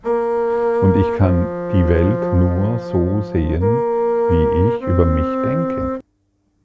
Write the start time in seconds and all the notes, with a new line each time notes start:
0.03 A#3
1.19 F3
3.60 A#3
4.79 C4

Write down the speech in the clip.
Und ich kann die Welt nur so sehen, wie ich über mich denke.